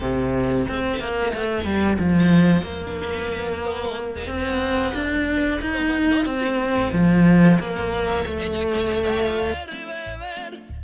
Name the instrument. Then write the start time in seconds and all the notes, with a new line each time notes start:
cello
0.00 C3
0.68 C4
1.00 A#3
1.34 A3
1.64 G3
1.98 F3
2.62 A#3
4.26 C4
4.94 D4
5.61 D#4
6.25 C4
6.92 F3
7.59 A#3
8.25 A3